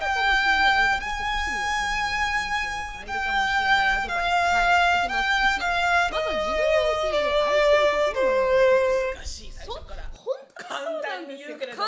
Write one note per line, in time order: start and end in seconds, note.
0.00 1.00 G5
1.00 3.03 G#5
3.07 4.08 G5
4.08 5.08 F5
5.08 5.59 G5
5.60 6.11 F5
6.11 7.12 D#5
7.12 8.14 D5
8.14 9.15 C5